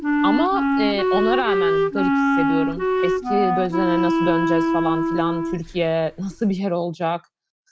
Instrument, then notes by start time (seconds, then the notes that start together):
clarinet
0.00 D4
0.50 C#4
0.94 F#4
1.43 G4
1.91 C#4
2.76 F#4
3.20 B3
3.69 E4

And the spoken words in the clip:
ama e, ona rağmen garip hissediyorum. Eski düzene nasıl döneceğiz falan filan. Türkiye nasıl bir yer olacak?